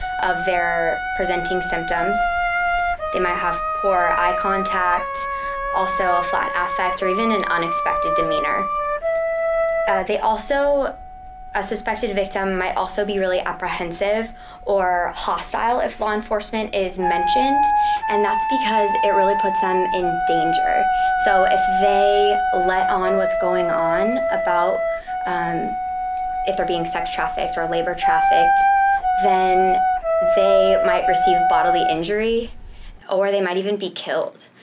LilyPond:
\new Staff \with { instrumentName = "flute" } { \time 4/4 \tempo 4 = 60 fis''2 f''4 dis''4~ | dis''4 cis''2 d''4~ | d''4 e''4 fis''2~ | fis''1~ |
fis''4 gis''4 a''2 | fis''2. e''4~ | e''4 fis''2. | g''4 fis''4 e''4 fis''4 | }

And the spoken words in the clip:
of their presenting symptoms. They might have poor eye contact, also a flat affect, or even an unexpected demeanor. Uh, they also a suspected victim might also be really apprehensive or hostile if law enforcement is mentioned, and that's because it really puts them in danger. So if they let on what's going on about um, if they're being sex trafficked or labor trafficked, then they might receive bodily injury or they might even be killed.